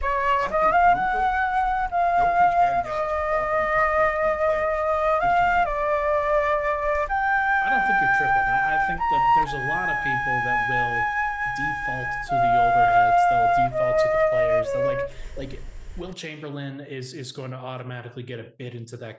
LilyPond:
\new Staff \with { instrumentName = "flute" } { \time 4/4 \tempo 4 = 127 cis''4 dis''8 f''8 fis''2 | f''2 dis''2~ | dis''2. f''4 | d''2. g''4~ |
g''2. ais''4 | gis''1~ | gis''2 f''2~ | f''4 dis''2 cis''4 | }